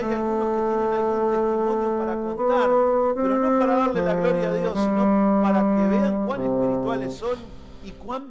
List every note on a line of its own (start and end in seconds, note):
0.00 2.36 A3
2.36 3.14 B3
3.14 3.93 C4
3.93 4.72 F3
4.73 6.31 G3
6.34 7.13 C3